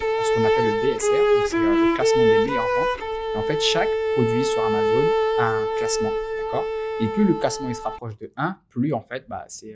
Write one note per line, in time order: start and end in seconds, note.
0.00 0.99 A4
1.00 1.50 G#4
1.52 2.00 E4
2.00 2.48 A4
2.48 2.97 B4
3.00 7.99 A4